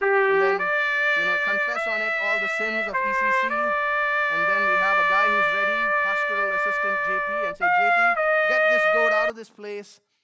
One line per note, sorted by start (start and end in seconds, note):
0.01 0.58 G4
0.58 1.74 D5
1.74 2.91 E5
2.93 3.50 C5
3.50 7.57 D5
7.60 8.16 F5
8.16 9.30 D#5